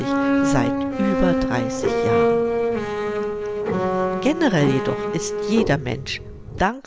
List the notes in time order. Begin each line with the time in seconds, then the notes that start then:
0.00 C#4
0.91 C4
1.86 A#3
2.75 G#3
3.70 F#3
4.65 G#3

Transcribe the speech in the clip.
Meter seit über 30 Jahren. Generell jedoch ist jeder Mensch dank